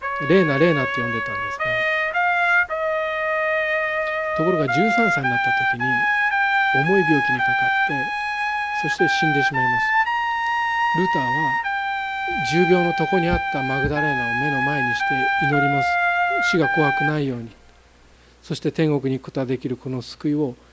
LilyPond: \new Staff \with { instrumentName = "trumpet" } { \time 4/4 \tempo 4 = 112 cis''2. dis''4 | f''4 dis''2.~ | dis''8. f''4 g''4 gis''4 g''16~ | g''8. gis''4 g''4 gis''4~ gis''16~ |
gis''8. g''4 a''4 ais''4~ ais''16~ | ais''4.~ ais''16 g''2~ g''16~ | g''2 gis''2 | g''4 f''2 g''4 | }